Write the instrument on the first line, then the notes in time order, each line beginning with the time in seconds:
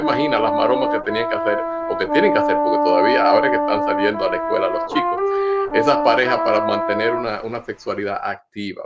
trombone
0.00 D4
1.04 E4
2.06 D4
4.12 E4
4.94 F4
5.17 G4
5.69 D4
6.24 E4